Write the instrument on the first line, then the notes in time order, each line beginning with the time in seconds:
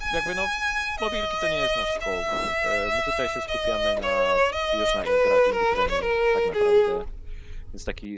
violin
0.00 G#5
0.97 D#5
2.00 E5
3.47 D#5
4.02 C#5
4.52 D#5
5.05 B4
5.52 A#4
5.75 B4
5.89 C#5
6.01 A#4
6.53 G#4